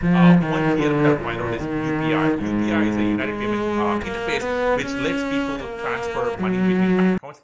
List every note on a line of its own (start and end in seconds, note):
0.02 0.41 F3
0.41 0.78 D#3
0.78 1.18 D3
1.19 1.59 A#2
1.59 2.39 D#3
2.39 3.19 G#2
3.21 4.01 G#3
4.02 4.40 A#3
4.40 4.80 B3
4.81 5.59 C#4
5.59 6.38 A#3
6.38 7.18 F#3